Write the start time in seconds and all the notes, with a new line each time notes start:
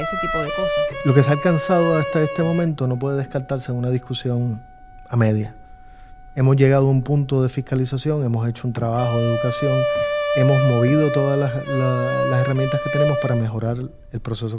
0.00 E5
0.46 D5
0.92 C#5
2.67 F#5
8.98 D5
11.65 C#5
12.55 D5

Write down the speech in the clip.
ese tipo de cosas. Lo que se ha alcanzado hasta este momento no puede descartarse en una discusión a media. Hemos llegado a un punto de fiscalización, hemos hecho un trabajo de educación, hemos movido todas las, la- las herramientas que tenemos para mejorar el proceso